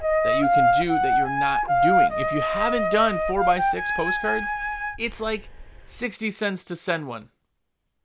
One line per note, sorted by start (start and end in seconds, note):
0.00 0.41 D#5
0.41 0.83 F5
0.87 1.24 F#5
1.24 1.66 G#5
1.67 2.08 F5
2.08 3.34 D#5
3.35 3.55 F5
3.56 3.75 G5
3.75 5.01 G#5